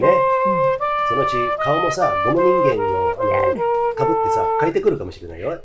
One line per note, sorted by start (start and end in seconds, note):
0.01 0.78 C5
0.78 1.57 D5
1.57 1.97 D#5
1.99 2.35 D5
2.35 2.74 C5
2.76 3.15 A#4
3.17 3.55 C5
3.55 3.93 A#4
3.93 4.72 A4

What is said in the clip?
ね、うん。そのうち顔もさ、ゴム人間のあのかぶってさ、変えてくるかもしれないよ。